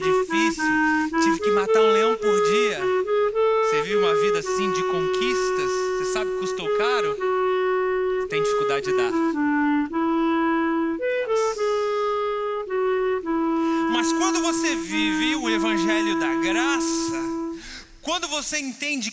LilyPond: \new Staff \with { instrumentName = "clarinet" } { \time 4/4 \tempo 4 = 109 fis'8 e'8 dis'4 e'8 gis'8 a'4 | gis'4 fis'8 gis'8 a'4 gis'4 | fis'1 | gis'4 fis'2 gis'4 |
fis'8 e'8 d'4 e'2 | b'8 a'8 gis'2 fis'4 | e'2. dis'4 | e'1 | }